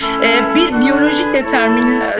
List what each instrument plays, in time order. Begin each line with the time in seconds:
0.00 bassoon A3, clarinet C#4, oboe E4, flute A4
0.69 bassoon D3, clarinet D4, oboe F#4
1.03 oboe G#4, flute B4
1.39 bassoon A3, clarinet E4, oboe A4, flute C#5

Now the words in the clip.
e, bir biyolojik determini